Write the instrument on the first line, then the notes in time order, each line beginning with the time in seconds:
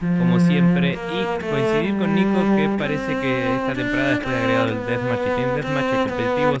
cello
0.00 F3
0.93 A#3
1.41 A3
1.84 G3
2.81 C4
3.75 D4
4.23 C4
4.68 B3
5.62 C4
6.09 B3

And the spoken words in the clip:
como siempre. Y coincidir con Nico que parece que esta temporada, después de agregado el Deathmatch y Team Deathmatch, el competitivo